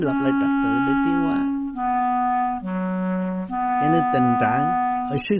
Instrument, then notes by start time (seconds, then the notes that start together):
clarinet
0.00 C#4
1.74 B3
2.60 F#3
3.48 B3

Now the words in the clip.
lập lại trật tự để tiến hóa. Cho nên tình trạng ở xứ